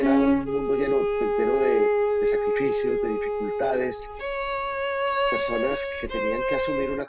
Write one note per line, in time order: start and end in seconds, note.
0.00 0.45 C#4
0.45 4.19 G#4
4.19 6.06 C#5
6.09 7.01 C5